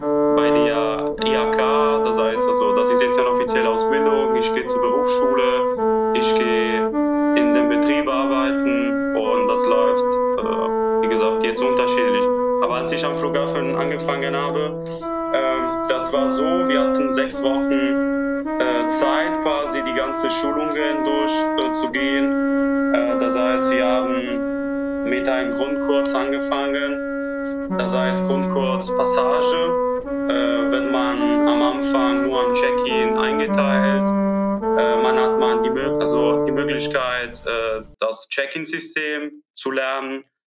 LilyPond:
\new Staff \with { instrumentName = "bassoon" } { \time 4/4 \tempo 4 = 52 d4 a4 b4 a4 | b4 a4 d'4 cis'4 | b4 a4 b4 e4~ | e4 e'4 c'4 cis'4 |
dis'4 e'4 dis'4 cis'4 | c'4 cis'2. | fis4 b4 cis'4 d'8 cis'8 | b8 a8 g4 a4 d4 | }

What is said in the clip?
bei der IAK. Das heißt, also, das ist jetzt eine offizielle Ausbildung. Ich gehe zur Berufsschule. Ich gehe in dem Betrieb arbeiten und das läuft, äh, wie gesagt, jetzt unterschiedlich. Aber als ich am Flughafen angefangen habe, äh, das war so, wir hatten sechs Wochen äh, Zeit, quasi die ganze Schulungen durchzugehen. Äh, das heißt, wir haben mit einem Grundkurs angefangen. Das heißt, Grundkurs Passage äh, wird man am Anfang nur am Check-in eingeteilt äh, man hat man die, also die Möglichkeit, äh, das Check-in-System zu lernen.